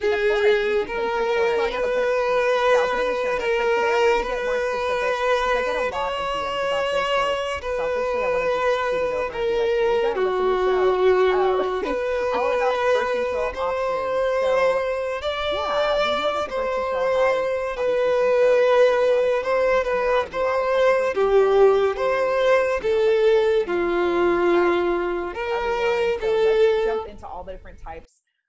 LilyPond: \new Staff \with { instrumentName = "violin" } { \time 4/4 \tempo 4 = 71 gis'4 ais'4 b'2 | ais'4 b'2 cis''4~ | cis''4 b'2 ais'4 | fis'2 b'2 |
c''2 d''4. c''8~ | c''4 b'2 c''8 b'8 | c''4 g'4 c''4 a'4 | f'2 ais'4 a'4 | }